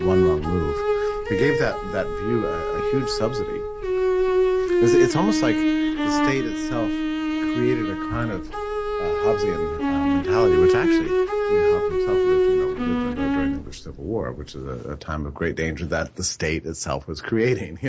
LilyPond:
\new Staff \with { instrumentName = "viola" } { \time 4/4 \tempo 4 = 141 fis'4 gis'2 ais'4 | gis'1~ | gis'4 fis'2 f'4 | dis'2 d'4 dis'4~ |
dis'1 | gis'2. cis'4 | fis'4. e'8 fis'8 gis'4. | fis'2 b4 cis'4 | }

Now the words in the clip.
one wrong move. They gave that that view a, a huge subsidy. It's, it's almost like the state itself created a kind of uh, Hobbesian uh, mentality, which actually, I mean, Hobbes himself lived, you know, lived and wrote during the English Civil War, which is a, a time of great danger that the state itself was creating, you